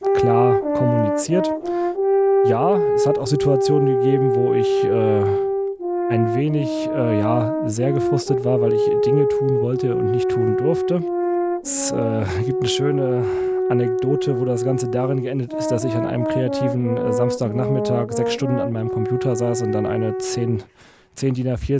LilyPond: \new Staff \with { instrumentName = "horn" } { \time 4/4 \tempo 4 = 93 g'4 d'4 dis'8 f'8 g'4 | gis'4 g'2.~ | g'4 f'4 dis'2 | f'8. g'16 gis'2 fis'4~ |
fis'4 f'4 cis'4 fis'4~ | fis'1 | dis'8 e'8 dis'8 cis'8 b4 gis4 | ais8 cis'8 fis'2. | }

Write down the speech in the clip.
klar kommuniziert. Ja, es hat auch Situationen gegeben, wo ich äh, ein wenig, äh, ja, sehr gefrustet war, weil ich Dinge tun wollte und nicht tun durfte. Es äh, gibt eine schöne Anekdote, wo das Ganze darin geendet ist, dass ich an einem kreativen äh, Samstagnachmittag sechs Stunden an meinem Computer saß und dann eine zehn zehn DIN A4